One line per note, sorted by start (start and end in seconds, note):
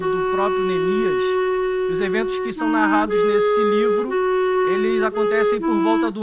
0.00 2.54 F#4
2.55 3.06 D#4
3.06 4.07 G#4
4.07 5.08 F#4
5.11 5.58 G#4
5.58 6.09 E4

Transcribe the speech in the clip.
do próprio Neemias. E os eventos que são narrados nesse livro, eles acontecem por volta do